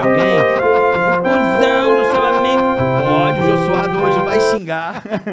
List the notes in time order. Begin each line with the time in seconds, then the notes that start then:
0.00 C4 G4 C5 D#5
0.29 A#3
0.59 A3 F4 F5
0.94 F3
1.23 C4 E4 G5
1.54 A#3
1.82 A3 F4 G#5
2.13 A#3 G5
2.45 C4
2.77 C3 E4
3.04 D3 F4
3.39 E3 G4
3.67 F3
3.97 G3 F4 B4
4.28 A3 E4 C5